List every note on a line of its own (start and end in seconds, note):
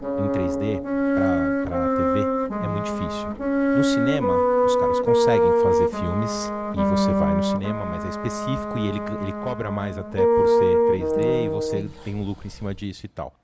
0.00 0.82 C#3
0.82 1.66 C#4
1.71 2.49 C4
2.49 3.33 G#3
3.38 4.19 C#4
4.19 5.04 B3
5.05 5.89 A#3
5.92 6.75 G#3
6.75 7.59 G3
7.62 10.15 G#3
10.15 10.96 A#3
10.96 11.81 D#3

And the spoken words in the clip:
em 3D para TV é muito difícil. No cinema, os caras conseguem fazer filmes e você vai no cinema, mas é específico e ele, ele cobra mais até por ser 3D, 3D, e você sim. tem um lucro em cima disso e tal.